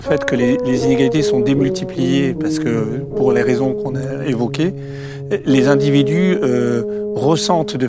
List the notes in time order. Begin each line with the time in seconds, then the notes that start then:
0.04 C#4
0.39 B3
0.79 A#3
1.15 G#3
1.57 F#3
1.96 F3
2.34 D#3
2.71 C#3
3.13 G#3
3.90 C#3
5.46 G#3